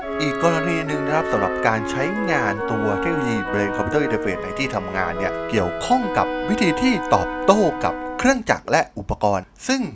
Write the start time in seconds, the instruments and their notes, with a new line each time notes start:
0.00 bassoon C#4, clarinet G#4, oboe C#5, flute E5
0.85 clarinet F#4, oboe A4, flute D#5
1.28 bassoon C4
1.69 bassoon C#4, clarinet F4, oboe G#4, flute C#5
2.13 bassoon B3, clarinet E4
2.56 bassoon A#3, clarinet C#4, oboe F#4
3.43 bassoon B3, clarinet D#4, flute D#5
3.89 bassoon A#3
4.29 bassoon G#3, clarinet G#4, oboe B4
5.12 bassoon E3, flute E5
5.97 bassoon B3, clarinet D#4, flute F#5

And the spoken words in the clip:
อีกกรณีหนึ่งนะครับสำหรับการใช้งานตัวเทคโนโลยี Brain Computer Interface ในที่ทำงานเนี่ยเกี่ยวข้องกับวิธีที่ตอบโต้กับเครื่องจักรและอุปกรณ์ ซึ่ง